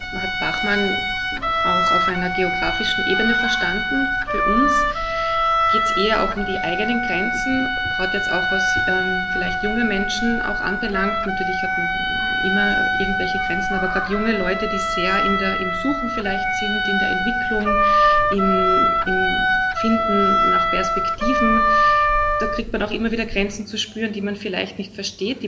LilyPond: \new Staff \with { instrumentName = "oboe" } { \time 4/4 \tempo 4 = 85 fis''2 e''4 fis''4~ | fis''2 d''4 e''4~ | e''4 fis''2.~ | fis''2.~ fis''8 e''8 |
fis''1 | e''2. fis''4~ | fis''4 d''4 e''4 fis''4 | e''2 d''2 | }